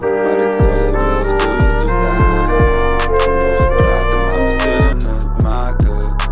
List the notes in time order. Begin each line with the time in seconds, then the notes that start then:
0.00 G3 A#3 D4 G4
0.93 C4 A4
1.23 D4 G4 A#4
1.53 A#4
1.86 F3 F4 C5
2.16 A4
2.47 A#3 A#4 D5
3.05 A3 C5
3.12 C5
3.70 A#3 D5
4.03 A#4
4.32 C4 D#4 D#5
4.60 A4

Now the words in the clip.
maar ik zal er wel sowieso zijn. Ze mogen praten, maar we zullen het maken.